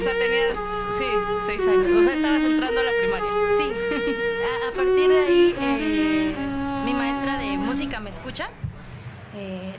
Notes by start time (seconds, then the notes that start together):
0.00 A#4
0.54 G#4
1.58 F#4
1.85 F4
2.11 D#4
2.68 A#4
3.17 G#4
3.69 A#4
4.75 F#4
5.25 F4
5.56 C#4
5.78 D#4
6.34 C#4